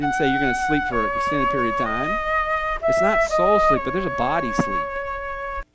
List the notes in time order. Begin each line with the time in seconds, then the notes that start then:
0.00 F#5
0.91 C#5
1.85 D#5
2.81 E5
3.29 D#5
3.75 C#5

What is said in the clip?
didn't say you're going to sleep for an extended period of time. It's not soul sleep, but there's a body sleep.